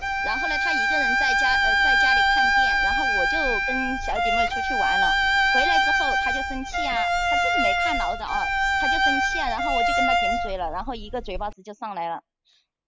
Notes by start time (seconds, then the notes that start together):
0.00 G5
4.15 F5
4.50 G5
6.72 F5
8.27 G5
9.57 F5